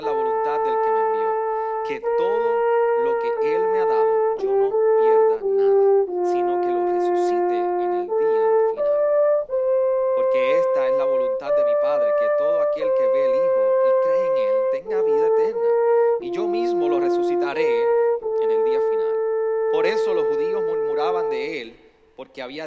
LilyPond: \new Staff \with { instrumentName = "horn" } { \time 4/4 \tempo 4 = 89 a'2. ais'4~ | ais'4 a'4. g'8 a'4 | g'4 f'2. | a'4 d''4 c''2~ |
c''4 d''2 c''4~ | c''2 a'4 ais'4 | f'2 ais'4 a'4~ | a'1 | }